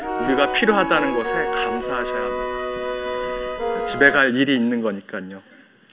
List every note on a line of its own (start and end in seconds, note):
0.00 0.60 D#4
0.00 0.61 F#4
0.00 0.29 A#4
0.00 0.59 F#5
0.29 0.59 B4
0.59 0.89 C#4
0.59 1.21 E4
0.59 1.79 C#5
0.59 1.19 G#5
0.89 1.19 B3
1.22 1.81 A#3
1.22 3.57 F#4
1.22 1.81 F#5
1.79 3.57 B3
1.79 4.18 B4
1.79 3.58 D#5
3.57 3.87 A#3
3.57 4.17 G#4
3.57 4.18 F5
3.89 4.18 G#3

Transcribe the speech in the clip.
우리가 필요하다는 것에 감사하셔야 합니다. 집에 갈 일이 있는 거니까요.